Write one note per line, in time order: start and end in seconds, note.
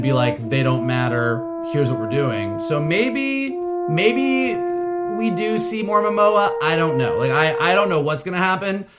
0.00 0.38 D4
0.41 3.47 E4
3.47 5.77 F4
5.78 8.08 A#4